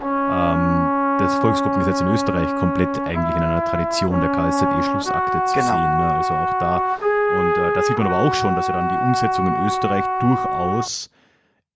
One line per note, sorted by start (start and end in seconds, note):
0.00 3.13 C#4
3.13 4.10 E4
4.10 5.05 C#4
5.05 6.99 F#4
7.01 7.98 G#4
7.99 10.88 F#4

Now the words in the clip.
ähm, das Volksgruppengesetz in Österreich komplett eigentlich in einer Tradition der KSZE-Schlussakte zu genau. sehen. Ne? Also auch da, und äh, da sieht man aber auch schon, dass ja dann die Umsetzung in Österreich durchaus